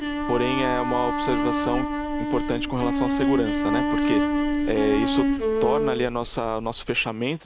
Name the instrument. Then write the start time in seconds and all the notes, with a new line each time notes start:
viola
0.00 D4
2.80 C#4
3.44 D4
4.74 C#4
5.39 A3